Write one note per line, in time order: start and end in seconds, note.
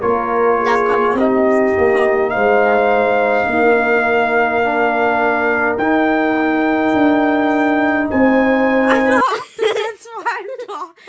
0.00 1.14 A#3
0.00 1.16 F4
0.00 0.58 A#4
0.00 1.16 C#5
0.59 1.17 G#4
1.14 1.71 C4
1.14 4.63 D#4
1.14 2.32 G4
1.14 2.29 D#5
1.77 2.35 A#3
2.29 3.46 G#3
2.29 3.48 C5
2.29 5.75 F5
3.46 5.77 A#3
3.46 8.09 A#4
4.63 5.78 D4
5.77 6.93 D#4
5.77 9.21 D#4
5.77 8.08 G5
6.93 8.08 D4
8.10 9.21 C4
8.10 9.21 C5
8.10 9.21 G#5